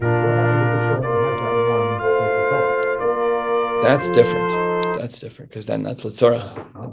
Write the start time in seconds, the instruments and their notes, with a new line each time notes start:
0.00 tuba A#2, trombone D4, horn F4, trumpet A#4
1.01 tuba A#3, trombone F4, horn A#4, trumpet D5
1.98 tuba A3, horn C5, trumpet F5
2.99 tuba A#3, horn A#4, trumpet D5
3.98 tuba F3, horn A4, trumpet C5
4.50 trombone D#4